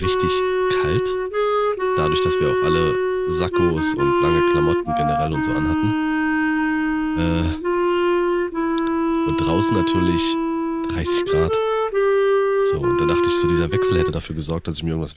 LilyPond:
\new Staff \with { instrumentName = "clarinet" } { \time 4/4 \tempo 4 = 136 fis'2. gis'4 | fis'1 | f'8 dis'8 f'2 ais4 | dis'1~ |
dis'4~ dis'16 f'2 e'8.~ | e'1~ | e'4 f'8 g'8 a'4 g'4~ | g'4 f'2 fis'4 | }